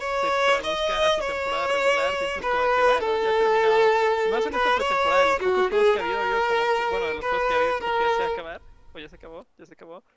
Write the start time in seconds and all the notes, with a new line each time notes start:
0.00 C#5
0.63 D#5
1.20 C#5
2.42 B4
3.00 A4
4.52 B4
4.79 C#5
5.40 F#4
5.71 G#4
5.99 A#4
7.21 B4
7.80 A#4